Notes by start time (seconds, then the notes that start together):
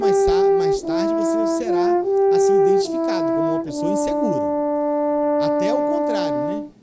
0.00 G4
0.83 E4
1.64 F4
2.03 G4
2.84 E4
3.67 D4